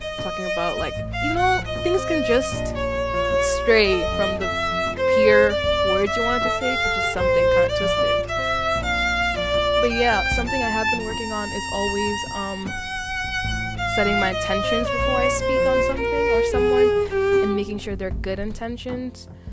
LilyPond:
\new Staff \with { instrumentName = "violin" } { \time 4/4 \tempo 4 = 109 dis''2 f''8 fis''8 dis''4~ | dis''4 cis''2 dis''4 | e''4 c''4 d''4 e''4 | f''4 c''4 d''4 e''4 |
f''4 d''4 g''4 a''4 | ais''2. fis''4~ | fis''4 f''4 dis''4 cis''4 | c''4 ais'4 gis'4 g'4 | }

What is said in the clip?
talking about like you know things can just stray from the pure words you wanted to say to just something kind of twisted but yeah, something I have been working on is always um, setting my intentions before I speak on something or someone and making sure they're good intentions.